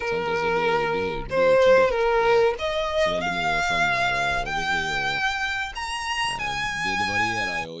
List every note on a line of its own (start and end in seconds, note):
0.00 1.25 A#4
1.29 1.90 C5
1.90 2.54 A#4
2.58 3.20 D#5
3.20 4.45 F5
4.45 5.72 G5
5.75 6.39 A#5
6.39 7.65 G#5